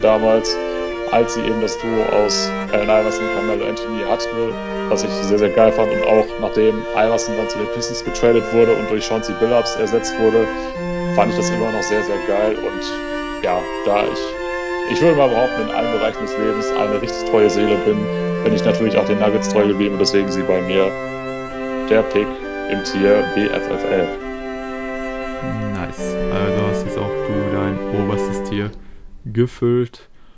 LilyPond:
<<
  \new Staff \with { instrumentName = "violin" } { \time 4/4 \tempo 4 = 67 d''2 e''4 f''4 | d''4 dis''4 c''4 d''4~ | d''4 f''4 g''2 | a''2 ais''2 |
a''4 g''8 f''8 e''4 f''4 | d''2 e''2~ | e''4 g''4. f''8 e''4~ | e''4 d''4 c''4 b'4 | }
  \new Staff \with { instrumentName = "violin" } { \time 4/4 a'4 ais'2 c''4 | ais'2 c''4 ais'4~ | ais'4 c''4 d''4 c''4~ | c''2 d''4 c''4~ |
c''4 d''4 c''2~ | c''4 b'4 c''2 | g'1~ | g'4 a'4 g'8 fis'8 g'4 | }
  \new Staff \with { instrumentName = "viola" } { \time 4/4 f'2 g'4 f'4~ | f'4 g'4 f'2~ | f'2. e'4 | f'2. g'4 |
f'4 d'4 g'4 f'4 | a'4 g'2. | c'4 d'8 c'8 d'4 c'4~ | c'4. a8 d'2 | }
  \new Staff \with { instrumentName = "cello" } { \time 4/4 d'8 c'8 ais4 a8 g8 a4 | ais4 g4 a4 ais4~ | ais4 a4 ais4 c'4 | f4 f'8 e'8 d'4 e'4 |
f'4 b4 c'4 a4 | f4 g4 c2 | c'4 b2 c'4~ | c'4 fis4 d4 g4 | }
>>